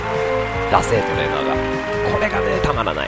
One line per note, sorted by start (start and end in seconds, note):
0.00 0.24 A3
0.00 0.49 A3
0.00 0.48 C5
0.00 0.92 F5
0.26 0.48 C4
0.48 0.93 A#3
0.48 0.82 C#4
0.48 0.70 A#4
0.70 0.93 G#4
0.83 0.95 C4
0.93 1.38 B3
0.93 1.38 D4
0.93 1.85 G4
0.93 1.37 G5
1.37 1.84 C4
1.37 2.07 D#4
1.37 2.75 D#5
1.85 2.31 G#3
1.85 2.29 G#4
2.08 2.30 F4
2.29 2.76 A3
2.29 2.75 F#4
2.29 2.75 C5